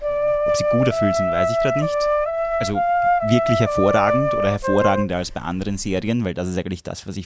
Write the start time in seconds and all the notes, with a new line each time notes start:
0.00 D5
0.89 E5
1.81 D5
2.25 E5
2.74 F5
3.20 E5
3.65 D5
4.62 C5